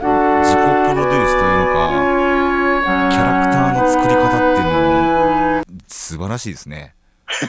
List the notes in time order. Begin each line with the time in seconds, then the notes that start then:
0.00 D4 F#4 A4 F#5
0.95 B3 D5 G#5
1.87 C#4 F4 C#5
2.82 F#3 C#4 F#5
3.74 B3 D#4 B4
4.67 E3 E4 G#5
5.15 D#4